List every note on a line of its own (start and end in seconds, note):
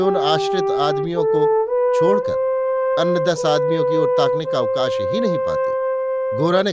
0.00 1.10 G4
1.14 1.67 A4
1.67 2.22 B4
2.22 3.33 C5
3.34 4.43 B4
4.43 6.66 C5